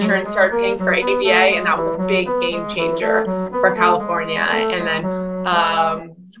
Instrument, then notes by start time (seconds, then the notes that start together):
bassoon
0.00 F#3
0.24 G#3
0.50 A#3
0.79 F#3
1.00 B3
1.23 A3
1.49 G#3
1.75 E3
1.97 F#3
2.25 B3
2.51 G#3
2.76 E3
3.00 A3
3.25 F#3
3.51 B3
3.75 A3
3.97 G#3
4.49 A3
4.78 G#3
5.01 F#3
5.50 G#3